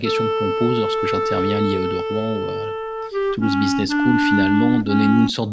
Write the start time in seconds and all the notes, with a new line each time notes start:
0.03 A4
3.12 G4
3.38 C#4
3.87 D4
4.84 C#4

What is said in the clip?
question qu'on pose lorsque j'interviens à l'IAE de Rouen ou à Toulouse Business School, finalement, donnez-nous une sorte